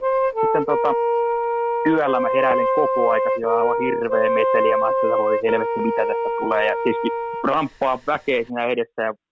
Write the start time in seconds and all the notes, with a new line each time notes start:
0.00 C5
0.32 A4
0.65 A#4
2.04 C5
3.40 A#4
4.08 C5
5.43 A#4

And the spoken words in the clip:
sitten tota, yöllä mä heräilin koko aika, siellä aivan hirveä meteli ja mä ajattelin, että voi helvetti, mitä tästä tulee. Ja siis ramppaa väkeä siinä edessä ja